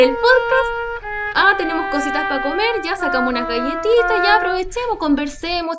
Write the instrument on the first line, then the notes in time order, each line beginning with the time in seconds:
oboe
0.00 A#4
1.02 G#4
1.35 G4
2.98 F4
3.31 E4
3.96 F4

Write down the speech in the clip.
el podcast. Ah, tenemos cositas para comer, ya sacamos unas galletitas, ya aprovechemos, conversemos,